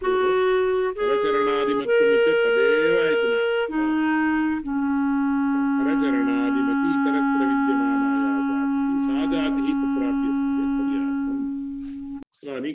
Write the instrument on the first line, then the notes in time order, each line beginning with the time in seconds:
clarinet
0.01 F#4
0.95 G#4
1.85 A#4
3.68 D#4
4.62 C#4